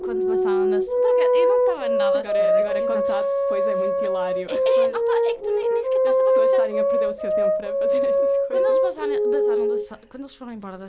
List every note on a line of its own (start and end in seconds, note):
0.00 0.87 F#4
0.87 1.76 B4
1.77 2.22 C#5
2.25 2.67 D#5
2.67 4.47 C#5
4.48 4.92 C5
4.92 5.37 A#4
5.41 5.61 G#4
5.61 5.83 A#4
5.83 6.70 C5
6.70 7.14 C#5
7.17 7.62 D#5
7.63 8.49 C#5
8.49 8.94 C5
8.98 9.87 G#4